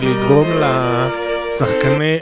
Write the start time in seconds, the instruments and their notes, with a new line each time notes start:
0.00 cello G3, viola G4, violin A#4 D#5
0.40 cello A3, viola F4, violin C5
0.81 cello A#3, violin A#4 D5
1.60 cello C4, viola D#4, violin A4 C5